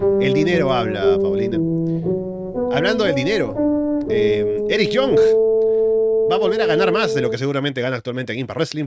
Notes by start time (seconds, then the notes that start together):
0.00 G3
0.52 F#3
1.00 G3
1.51 E3
2.04 F#3
2.54 B3
3.03 C#4
3.55 D4
4.07 G#3
5.09 A3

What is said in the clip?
El dinero habla, Paulina. Hablando del dinero, eh, Eric Young va a volver a ganar más de lo que seguramente gana actualmente en Impact Wrestling,